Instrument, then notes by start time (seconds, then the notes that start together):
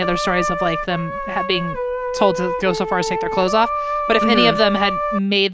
flute
0.00 D5
0.87 C#5
1.74 B4
2.64 A4
3.45 D5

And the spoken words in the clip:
other stories of like them being told to go so far as take their clothes off but if any Mhm. of them had made